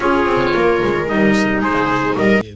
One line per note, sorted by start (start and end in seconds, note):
0.00 0.25 C#4
0.00 1.06 F4
0.00 0.52 G#4
0.00 1.08 C#5
0.25 0.52 C4
0.52 0.81 A#3
0.52 1.60 A#4
0.82 1.09 G#3
1.06 1.61 G3
1.06 2.41 D#4
1.06 1.62 D#5
1.60 2.15 G#3
1.60 2.14 G#4
1.60 2.17 C5
2.17 2.41 G3
2.17 2.41 A#4
2.17 2.41 D#5